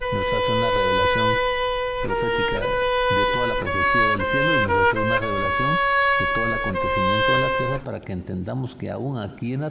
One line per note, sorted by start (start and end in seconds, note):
0.00 2.08 B4
2.08 2.60 A#4
2.60 3.64 B4
3.65 4.17 C#5
4.18 4.68 C5
4.68 4.94 A#4
4.94 5.20 C5
5.20 6.73 C#5
6.73 7.78 C5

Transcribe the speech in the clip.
Nos hace una revelación profética de toda la profecía del cielo y nos hace una revelación de todo el acontecimiento de la tierra para que entendamos que aún aquí en la